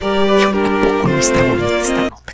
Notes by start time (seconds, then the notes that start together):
0.00 G3 G4 A#4 D5
0.26 B4
0.53 D4 G4 A#4
1.05 A3 C4 F4 C5
1.57 A#3 D5
1.84 C4 D#5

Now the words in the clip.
¿a poco no está bonita esta nota?